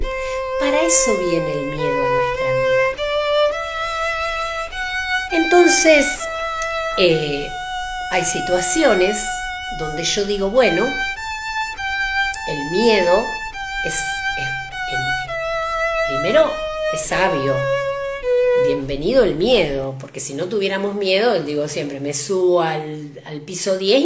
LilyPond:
\new Staff \with { instrumentName = "violin" } { \time 4/4 \tempo 4 = 102 c''2. b'4 | c''4 d''4 e''2 | fis''4 g''4 fis''8 e''4. | fis''1~ |
fis''2 g''4 a''4 | g''4 a''2 g''4~ | g''4 fis''4 e''2 | dis''4 cis''2 b'4 | }